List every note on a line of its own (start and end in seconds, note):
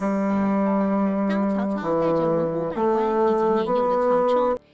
0.00 1.81 G3
1.81 2.72 E3
2.75 3.65 A3
3.65 4.56 B3